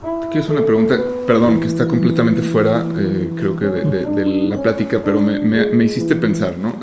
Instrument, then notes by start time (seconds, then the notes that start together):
tuba
0.02 E4
0.47 A3
0.95 B3
1.45 E3
3.61 C#4
4.04 D4
4.55 C#4
5.03 D4
5.53 G#3
5.97 E3